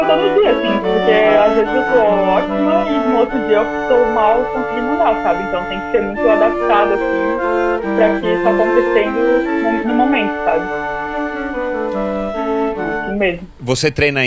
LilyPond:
<<
  \new Staff \with { instrumentName = "clarinet" } { \time 4/4 \tempo 4 = 146 b'4 cis''4 d''4 e''4 | fis''4 d''4 e''2 | fis''2. f''4~ | f''2. a''4 |
g''2 f''4 g''4 | a''2 g''4 a''4 | fis''1~ | fis''4 e''2 fis''4 | }
  \new Staff \with { instrumentName = "flute" } { \time 4/4 g'8 fis'8 e'4 fis'4 g'8 a'8~ | a'2 b'4 a'4~ | a'1~ | a'2. d''4~ |
d''4 c''2 ais'4 | c''2~ c''8 ais'8 a'4~ | a'1 | b'2 a'2 | }
  \new Staff \with { instrumentName = "viola" } { \time 4/4 e'8 d'8 cis'8 b8 a8 d'4 cis'8 | d'8 cis'8 d'2 cis'4 | d'1~ | d'2. f'4~ |
f'4 e'4 f'4 e'4 | f'2 e'2 | d'1~ | d'2 cis'4 a4 | }
  \new Staff \with { instrumentName = "bassoon" } { \time 4/4 e4 a8 g8 fis4 e8 a8 | d8 e8 fis4 g4 a4 | d1~ | d2. d'4 |
ais2 a4 g4 | f8 g8 a8 ais8 c'4 cis'4 | d'2 d4 d'8 cis'8 | b8 a8 g4 a4 d4 | }
>>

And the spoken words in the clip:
eu tô no dia, assim, porque às vezes eu tô ótima e no outro dia eu tô mal conseguindo andar, sabe? Então tem que ser muito adaptado, assim, para que está acontecendo no momento, sabe? É assim mesmo. Você treina